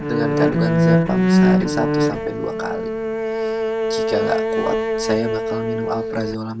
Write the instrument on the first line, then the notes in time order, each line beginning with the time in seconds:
cello
0.00 D3
0.53 E3
1.08 F#3
1.63 D3
2.13 A3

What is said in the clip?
dengan kandungan zepam sehari 1 sampai dua kali. Jika nggak kuat, saya bakal minum alprazolam